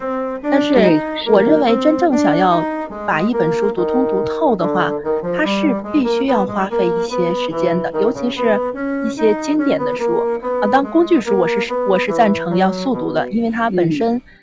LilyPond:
\new Staff \with { instrumentName = "bassoon" } { \time 4/4 \tempo 4 = 144 c'4 d'4 dis'4 ais4 | c'4 d'4 dis'4 gis4 | ais4 dis2 d4 | dis8 f8 g4 gis8 ais8 b8 gis8 |
ais4 b4 e4 dis8 cis8 | b4 cis'4 dis'4 cis'8 b8 | ais4 b4 gis4 ais4 | b4 e4 fis4 b,4 | }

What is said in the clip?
但是我认为，真正想要把一本书读通读透的话，它是必须要花费一些时间的，尤其是一些经典的书啊。当工具书，我是我是赞成要速读的，因为它本身